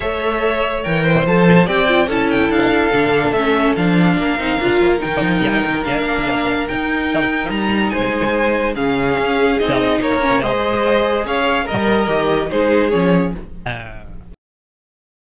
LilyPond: <<
  \new Staff \with { instrumentName = "violin" } { \time 4/4 \tempo 4 = 144 e''2 g''4 a''4 | g''4 a''8 g''8 f''2 | e''4 f''2. | g''2 f''2 |
g''2 ais''4 gis''4~ | gis''4 f''2 dis''4 | cis''4 dis''2 f''4 | dis''2 c''4 cis''4 | }
  \new Staff \with { instrumentName = "violin" } { \time 4/4 cis''2~ cis''8 c''4. | d''4 a'2.~ | a'2 ais'2~ | ais'1~ |
ais'2. c''4~ | c''4 gis'2. | ais'4 c''2 cis''4 | ais'2 gis'2 | }
  \new Staff \with { instrumentName = "viola" } { \time 4/4 a'2 ais'4 a'4 | g'8 f'8 e'2 d'4 | cis'4 d'4. dis'8 f'4 | dis'2 d'2 |
dis'1~ | dis'4 cis'2 dis'4~ | dis'8 cis'8 gis'2. | ais'4 g'4 dis'4 cis'4 | }
  \new Staff \with { instrumentName = "cello" } { \time 4/4 a2 e4 f4 | c'4 cis'4 d'4 d4 | a4 f4 ais8 c'8 d'8 ais8 | dis8 f8 g8 dis8 ais2 |
dis'2 g4 gis4~ | gis4 cis4 cis'4 c'4 | ais4 gis2 cis'4 | g4 dis4 gis4 f4 | }
>>